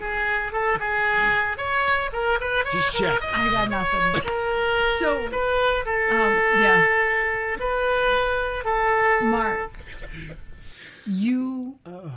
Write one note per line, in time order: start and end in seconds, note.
0.00 0.52 G#4
0.52 0.78 A4
0.79 1.57 G#4
1.57 2.10 C#5
2.12 2.38 A#4
2.40 2.64 B4
2.64 2.91 C#5
2.93 3.20 A#4
3.20 3.69 D#5
3.69 4.22 C#5
4.24 5.30 A#4
5.31 5.84 B4
5.85 7.58 A4
7.59 8.64 B4
8.64 9.70 A4